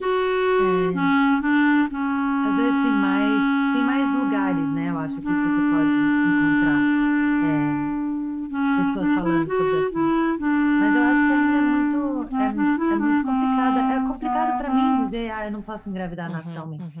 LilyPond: \new Staff \with { instrumentName = "clarinet" } { \time 4/4 \tempo 4 = 127 fis'2 cis'4 d'4 | cis'1~ | cis'2. d'4~ | d'1~ |
d'2 cis'4 d'8 e'8 | fis'4 e'4 d'2~ | d'2 c'8 d'8 e'8 d'8 | c'2 b4 c'4 | }